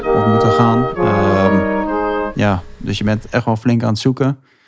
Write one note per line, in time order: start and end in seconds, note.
0.00 0.95 D#3
0.00 0.92 A#3
0.00 0.93 G4
0.00 0.94 D#5
0.93 1.40 F3
0.93 1.39 F4
0.93 1.38 G#4
0.93 1.86 C#5
1.38 1.86 G3
1.38 2.34 D#4
1.38 1.84 A#4
1.86 2.32 G#3
1.86 2.32 G#4
1.86 2.32 C5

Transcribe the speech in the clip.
of moeten gaan. Ehm, ja, dus je bent echt wel flink aan het zoeken.